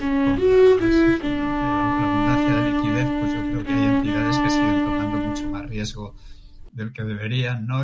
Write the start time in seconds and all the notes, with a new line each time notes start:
0.00 C#4
0.38 F#4
0.79 E4
1.22 D4
3.65 C#4
4.05 D4